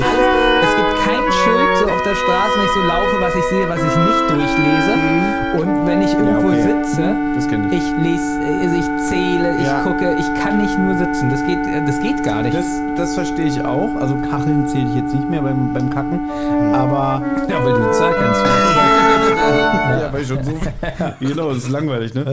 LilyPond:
<<
  \new Staff \with { instrumentName = "oboe" } { \time 4/4 \tempo 4 = 96 b'2 cis''4 dis''4~ | dis''2 e''4 g''4~ | g''4 fis''2.~ | fis''1~ |
fis''1~ | fis''1~ | fis''1~ | fis''4 e''2 fis''4 | }
  \new Staff \with { instrumentName = "flute" } { \time 4/4 fis'4 gis'8 b'4 ais'8 b'4~ | b'2 a'2~ | a'1~ | a'1~ |
a'1~ | a'1~ | a'1 | b'2 a'2 | }
  \new Staff \with { instrumentName = "clarinet" } { \time 4/4 dis'2 fis'2~ | fis'2 e'2~ | e'4 d'2.~ | d'1~ |
d'1~ | d'1~ | d'1~ | d'2 cis'4 a4 | }
  \new Staff \with { instrumentName = "bassoon" } { \time 4/4 b8 ais8 gis4 fis4 b4~ | b2 c'4 cis'4~ | cis'4 d'2 d4~ | d1~ |
d1~ | d1~ | d2 d'4. cis'8 | b8 a8 g4 a4 d4 | }
>>